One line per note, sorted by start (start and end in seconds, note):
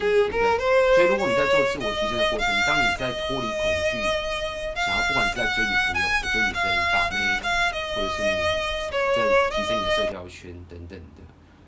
0.00 0.30 G#4
0.31 0.58 A#4
0.58 1.17 C5
1.17 1.77 C#5
1.80 2.38 D#5
2.38 2.97 F5
2.98 4.75 D#5
4.75 5.34 F5
5.35 5.94 F#5
5.94 6.22 G#5
6.22 6.52 F#5
6.53 7.10 F5
7.10 7.40 F#5
7.43 7.72 F5
7.72 8.91 D#5
8.91 9.50 C#5
9.50 10.10 D#5